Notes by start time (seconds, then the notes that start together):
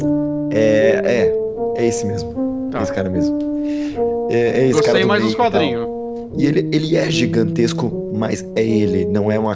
0.00 D4
0.78 G3
1.16 A3
1.56 A#3
2.35 C4
2.78 C#4
3.13 D4
3.95 A#3
4.72 A3
5.51 A#3
6.33 D#3
7.09 E3
7.90 F#3
8.67 G#3